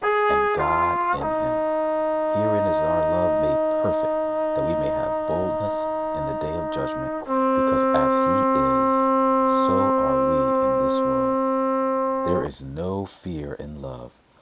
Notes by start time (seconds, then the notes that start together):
0.02 G#4
0.58 F4
1.22 D#4
7.26 C4